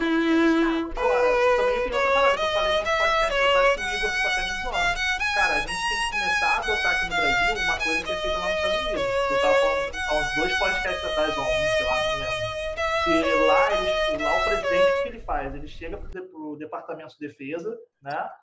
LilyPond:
\new Staff \with { instrumentName = "violin" } { \time 4/4 \tempo 4 = 127 e'2 b'2 | cis''4 dis''4 e''4 cis''4 | fis''2 f''8 fis''8 gis''4 | ais''4 gis''4 fis''4 f''4 |
fis''8 gis''8 dis''2 cis''4~ | cis''4 fis''2 dis''4~ | dis''2. e''4 | cis''4 dis''4 e''4 cis''4 | }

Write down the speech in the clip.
com certeza estava. Agora, também tem outra parada que eu falei em uns podcasts atrás que o Igor ficou até me zoando. Cara, a gente tem que começar a adotar aqui no Brasil uma coisa que é feita lá nos Estados Unidos, que eu estava falando há uns dois podcasts atrás, ou um, sei lá, não lembro. Que lá, eles, lá o presidente, o que, que ele faz? Ele chega para o Departamento de Defesa, né,